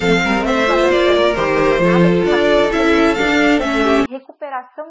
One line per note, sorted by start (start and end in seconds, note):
0.00 0.23 F3
0.00 0.66 C4
0.00 0.21 A4
0.00 0.44 F5
0.23 0.42 G3
0.23 0.46 A#4
0.42 0.88 A3
0.42 1.13 C5
0.42 0.90 E5
0.66 1.34 F4
0.90 1.35 A#3
0.90 1.34 D5
1.13 1.81 A#4
1.34 1.78 D#3
1.34 1.79 G4
1.34 2.24 C5
1.78 2.23 F3
1.78 2.70 F4
1.78 3.82 A4
2.24 2.69 D4
2.24 2.70 D5
2.70 3.18 C#4
2.70 3.16 E4
2.70 3.14 E5
3.14 3.62 D4
3.14 3.59 D4
3.14 3.59 F5
3.59 4.05 A3
3.59 4.06 C#4
3.59 4.05 E5
3.82 4.05 G4